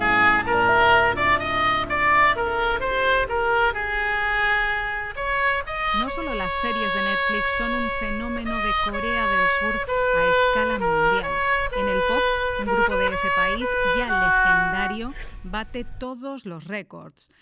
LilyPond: \new Staff \with { instrumentName = "oboe" } { \time 4/4 \tempo 4 = 128 gis'4 ais'4. d''8 dis''4 | d''4 ais'4 c''4 ais'4 | gis'2. cis''4 | dis''4 cis''2.~ |
cis''2 dis''4 cis''4~ | cis''4 b'2 ais'4 | cis''4 b'2 ais'8 b'8 | cis''4 b'4 fis'2 | }